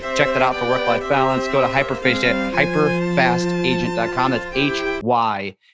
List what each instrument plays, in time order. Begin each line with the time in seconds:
0.00 cello C4, viola G4, violin C5 E5
0.50 cello B3, violin D5 G5
1.00 cello C4, violin C5 E5
1.79 cello A#3
2.02 cello G#3, viola C4, violin F5
2.25 cello G3
2.52 cello F3, viola F4, violin G#5
3.00 violin A5
4.04 cello F4
4.51 cello E4, viola G4, violin G5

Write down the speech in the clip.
Check that out for work life balance. Go to hyperfast, hyperfastagent.com. That's H Y